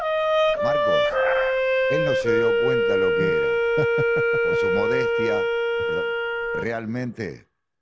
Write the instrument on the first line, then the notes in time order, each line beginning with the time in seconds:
clarinet
0.00 D#5
0.56 D5
1.12 C5
2.24 A#4